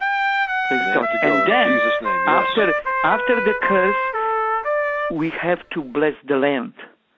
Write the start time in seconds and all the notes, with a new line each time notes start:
0.00 G5
0.47 F#5
1.01 E5
1.48 D5
2.04 C5
2.56 D5
2.84 C5
3.09 B4
3.62 C5
4.13 A4
4.64 D5